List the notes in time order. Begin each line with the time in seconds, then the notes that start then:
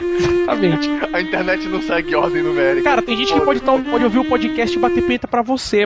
0.00 F4
0.49 D4
1.01 D#4
2.03 F4
3.07 G4
3.61 C4
3.84 D4
4.08 D#4
4.63 F4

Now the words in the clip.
Exatamente. A internet não segue ordem numérica. Cara, tem gente que pode, tá- pode ouvir o podcast e bater punheta pra você,